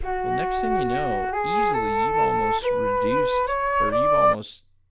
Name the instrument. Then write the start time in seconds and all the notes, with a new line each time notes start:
flute
0.02 F#4
1.32 G#4
1.73 A4
2.62 B4
3.47 C#5
3.91 D5